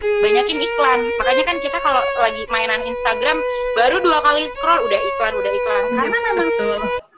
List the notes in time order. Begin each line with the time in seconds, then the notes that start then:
0.01 G#4
0.50 A#4
1.21 C5
1.48 C#5
2.47 B4
4.55 C#5
5.29 B4
6.01 A#4
6.77 B4